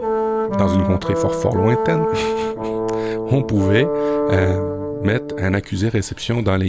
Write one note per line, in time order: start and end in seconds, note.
0.00 0.48 A3
0.48 0.99 G3
1.01 1.52 E3
1.52 2.54 A3
2.55 3.54 A2
3.54 5.57 D3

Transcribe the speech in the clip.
dans une contrée fort fort lointaine, on pouvait euh, mettre un accusé réception dans les